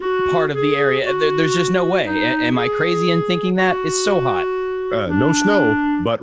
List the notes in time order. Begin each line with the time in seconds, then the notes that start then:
0.00 F#4
0.52 G#4
1.02 F#4
2.03 D#4
2.53 G#4
3.55 F#4
5.06 D4